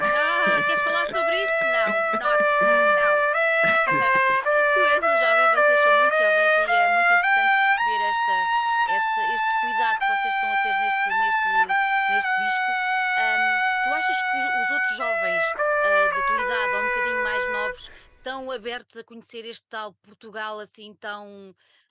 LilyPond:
\new Staff \with { instrumentName = "trumpet" } { \time 4/4 \tempo 4 = 108 d''2 e''2 | d''2 e''4 c''4 | d''4 e''4 d''4 dis''4 | f''4 g''4 ais''2 |
a''2 g''2 | a''4 g''4 fis''2~ | fis''2. e''4 | d''4 cis''8 b'2~ b'8 | }